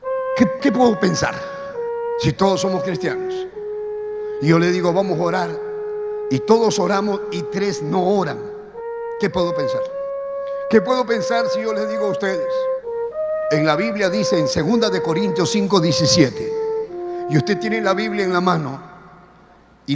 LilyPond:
\new Staff \with { instrumentName = "horn" } { \time 4/4 \tempo 4 = 103 c''4 cis''2 ais'4 | cis''4 fis'4 gis'2~ | gis'1~ | gis'2. ais'4 |
c''4 cis''2 c''4 | cis''4 c''4 ais'8 dis''4 d''8 | c''4 ais'2 c''4 | a'4 f'2. | }